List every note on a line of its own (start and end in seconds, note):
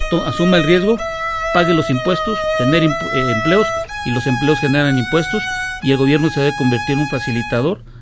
0.00 0.96 D#5
0.98 1.92 E5
1.92 2.87 D#5
2.87 3.84 E5
3.88 4.84 G#5
4.84 5.81 F#5
5.81 7.72 G#5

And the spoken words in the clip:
asuma el riesgo, pague los impuestos, genere eh, empleos y los empleos generan impuestos y el gobierno se debe convertir en un facilitador